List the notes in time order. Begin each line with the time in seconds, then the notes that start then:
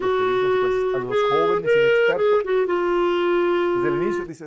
0.00 F#4
1.08 G#4
1.62 A#4
2.15 G#4
2.44 F#4
2.66 F4